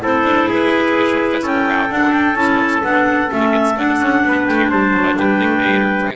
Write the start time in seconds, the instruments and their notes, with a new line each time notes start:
0.00 double bass C4, clarinet E4 C5, trumpet A4
0.24 double bass D4
0.47 double bass E4, trumpet G#4, clarinet B4
1.42 double bass C#4, trumpet A4, clarinet G5
1.90 double bass D4, clarinet D4 F#5
2.12 clarinet G5
2.35 double bass C#4, clarinet E4 A5
2.83 double bass B3, clarinet D4 F#5
3.27 double bass A3, clarinet C#4 E5
3.77 double bass D4, clarinet D4 F#5
4.00 double bass C#4
4.24 double bass B3, trumpet B4
4.46 double bass A3, clarinet G5
4.70 double bass G3, trumpet C5, clarinet A5
4.93 double bass F#3
5.17 double bass G3, trumpet B4, clarinet G5
5.40 double bass A3
5.62 double bass G3